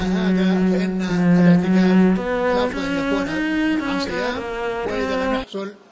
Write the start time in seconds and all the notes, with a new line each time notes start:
0.00 F#3
1.09 F3
1.62 F#3
2.16 B3
2.72 C#4
3.26 D#4
3.79 C#4
4.09 B3
4.34 A#3
4.89 C4